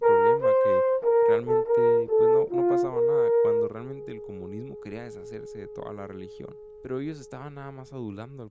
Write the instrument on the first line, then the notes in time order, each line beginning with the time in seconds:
horn
0.01 A#4
0.40 C5
1.02 A#4
1.46 A4
1.66 A#4
2.08 A4
2.50 F4
2.92 A#4
3.72 G#4